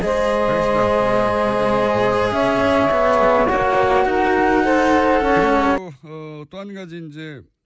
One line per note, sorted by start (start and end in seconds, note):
0.00 2.31 G#3
0.00 3.46 G#4
0.00 2.33 C5
0.00 2.31 D#5
2.31 2.89 C#4
2.31 4.06 C#5
2.31 3.46 E5
2.91 3.48 B3
3.46 4.05 A#3
3.46 4.63 F#4
3.46 5.76 F#5
4.05 5.20 D#4
4.05 4.63 A#4
4.63 5.78 A4
4.63 5.21 C5
5.21 5.78 C#4
5.21 5.78 C#5